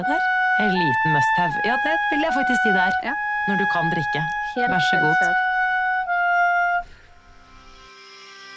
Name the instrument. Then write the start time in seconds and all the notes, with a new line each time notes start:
clarinet
0.00 F#5
0.74 A5
1.49 G#5
2.26 F#5
3.05 G#5
4.55 F#5
6.06 F5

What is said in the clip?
og der. En liten must have. Ja, det vil jeg faktisk si det er. Ja. Når du kan drikke. Helt, Vær så helt god. klart.